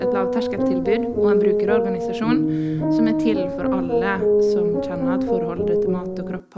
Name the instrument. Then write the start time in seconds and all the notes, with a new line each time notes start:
tuba
0.00 B3
0.57 C4
0.85 A#3
1.14 G#3
1.67 A#3
2.23 D#3
2.81 D#4
3.33 C#4
3.62 C4
3.89 A#3
4.18 G#3
4.73 C#4
4.99 C4
5.27 A#3
5.58 G#3
5.84 F#3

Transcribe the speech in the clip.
et lavterskeltilbud og en brukerorganisasjon som er til for alle som kjenner at forholdet til mat og kropp